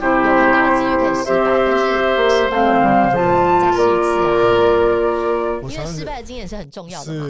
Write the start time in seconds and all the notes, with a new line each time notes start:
0.00 C3 E4 G4 C5
1.24 C4 G4 C5 E5
2.16 A#3
2.50 A3 C4 F5
2.82 G3
3.11 F3 F4 A5
3.73 A#3 A#4 D5